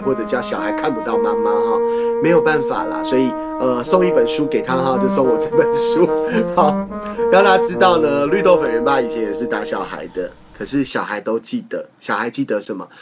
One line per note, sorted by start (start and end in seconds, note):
0.00 0.55 G#3
0.56 1.09 D#4
1.09 2.74 A#3
2.74 3.84 D#4
3.84 4.67 D#3
4.67 4.92 F3
4.92 5.20 G3
5.21 5.49 D#3
5.49 6.04 A#3
6.05 6.31 D#3
6.31 6.57 F3
6.57 6.84 G3
6.89 7.15 G#3
7.15 7.70 A#3
7.70 8.25 A#2
8.25 9.90 D#3